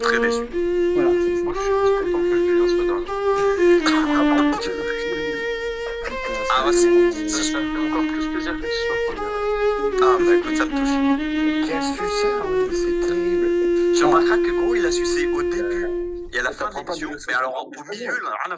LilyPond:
\new Staff \with { instrumentName = "viola" } { \time 4/4 \tempo 4 = 118 ais4 f'2 g'4 | f'2 g'4 f'8 dis'8 | d'4 ais'2. | c''4 f'4 dis'2~ |
dis'4 ais'4 gis'4. fis'8 | f'8 dis'8 cis'4 dis'4 cis'8 gis'8~ | gis'8 fis'8 f'2.~ | f'1 | }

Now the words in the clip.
très déçu. Voilà. Moi, je suis juste content que Julien soit dernier. Putain, Ah, c'est c'est- vraiment- Ça, ça me fait encore plus plaisir que tu sois premier. Adrien. Ah, bah écoute, ça me touche. Mais Quel suceur, mais c'est terrible. Tu Ah. remarqueras que gros, il a sucé au début et à la fin de l'émission, mais alors au milieu, il en a rien à